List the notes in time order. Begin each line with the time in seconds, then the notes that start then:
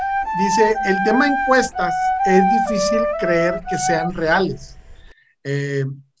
0.00 G5
0.24 A5
0.74 G5
1.73 F#5
2.18 G5
2.66 D5
3.12 E5
3.64 F#5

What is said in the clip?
dice, el tema encuestas es difícil creer que sean reales. Eh,